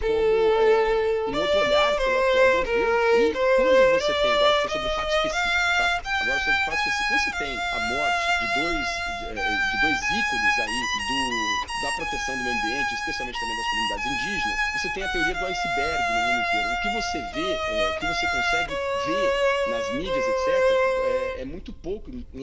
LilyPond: \new Staff \with { instrumentName = "violin" } { \time 4/4 \tempo 4 = 90 a'2 d''4 c''4 | ais'4 c''4 d''4 dis''4 | f''4 g''4 gis''4 f''4~ | f''2 g''4 gis''4 |
ais''16 b''16 ais''8 b''8 ais''8 gis''2 | ais''4 gis''4. fis''8 f''4~ | f''2 dis''4 f''4 | cis''2 c''2 | }